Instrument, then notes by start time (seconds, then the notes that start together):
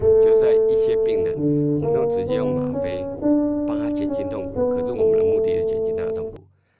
tuba
0.00 A3
1.36 D3
1.82 A#3
2.27 B3
2.72 C#4
3.21 D4
4.08 C#4
4.55 B3
4.96 A3